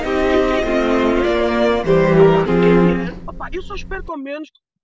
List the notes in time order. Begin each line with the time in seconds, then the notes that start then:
0.00 C4 D#4 G4 D#5
0.63 A3 C4 F4
1.23 A#3 D5
1.84 E3 G3 G4 C5
2.17 A#4
2.45 F3 C4 F4 G#4